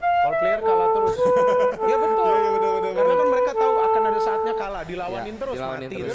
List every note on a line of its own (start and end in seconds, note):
0.00 0.29 F5
0.29 0.58 E5
0.58 1.15 A4
1.15 1.74 B4
1.75 2.93 A4
2.93 3.52 B4
3.52 4.69 A4